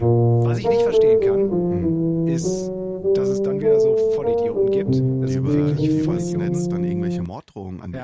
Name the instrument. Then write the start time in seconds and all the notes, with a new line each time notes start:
tuba
0.00 A#2
0.64 A#3
0.91 A3
1.20 G3
1.50 F3
1.81 E3
2.43 F#3
3.02 G3
3.62 A3
4.23 A#3
4.55 G3
4.87 C3
5.44 D3
5.78 D#3
6.06 F3